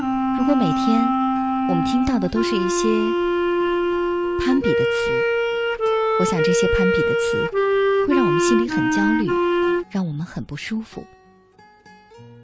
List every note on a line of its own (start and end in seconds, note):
0.00 2.31 C4
2.33 4.61 F4
4.61 5.76 A#4
5.78 6.35 A4
6.35 7.50 A#4
7.52 8.08 G4
8.08 8.66 F4
8.66 9.24 D#4
9.24 9.82 F4